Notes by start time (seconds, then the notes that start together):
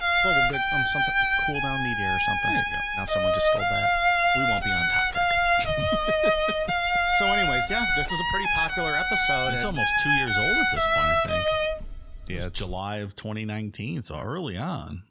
0.00 F5
0.52 G5
1.53 G#5
3.07 D#5
3.59 F5
4.61 F#5
5.14 F5
5.65 D#5
6.67 F5
7.68 F#5
8.08 A#5
8.44 G#5
8.68 F#5
9.76 G#5
10.26 F#5
10.76 E5
11.27 D#5